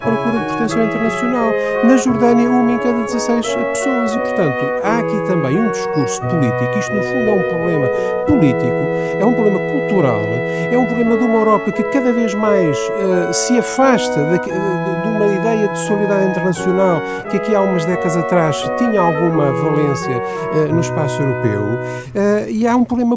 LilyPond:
<<
  \new Staff \with { instrumentName = "trumpet" } { \time 4/4 \tempo 4 = 87 gis''4 e''4 dis''4 cis''4~ | cis''4 e''4 dis''4 cis''4~ | cis''4 dis''2. | e''1~ |
e''2. fis''4~ | fis''4 gis''2. | fis''4 e''2 dis''4 | cis''2 b'2 | }
  \new Staff \with { instrumentName = "horn" } { \time 4/4 cis''2 c''4 gis'4~ | gis'4 cis''4. b'4. | ais'4 b'4 fis'4 b'8 a'8 | gis'1 |
a'4 b'4 cis''2 | b'1 | ais'4 b'4 cis''4. b'8~ | b'4 ais'4 fis'2 | }
  \new Staff \with { instrumentName = "trombone" } { \time 4/4 e'8 fis'8 gis'4. fis'8 e'4~ | e'8 dis'8 cis'8 fis'4. gis'4 | fis'2 b2~ | b1 |
cis'4 e'2. | dis'4 e'2 dis'4 | cis'4 gis'4 fis'4. gis'16 a'16 | gis'4 fis'8 e'8 dis'2 | }
  \new Staff \with { instrumentName = "tuba" } { \time 4/4 cis8 dis8 e8 fis8 gis4 cis4 | cis'8 b8 ais4 b4 e4 | fis4 b,4 b8 ais8 gis8 fis8 | e1 |
a4 gis4 a2 | b4 e2. | fis4 gis4 ais4 b4 | e4 fis4 b,2 | }
>>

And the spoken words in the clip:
procura de proteção internacional. Na Jordânia, uma em cada 16 pessoas. E, portanto, há aqui também um discurso político. Isto, no fundo, é um problema político, é um problema cultural, é um problema de uma Europa que cada vez mais uh, se afasta de, de, de uma ideia de solidariedade internacional que aqui há umas décadas atrás tinha alguma valência uh, no espaço europeu, uh, e há um problema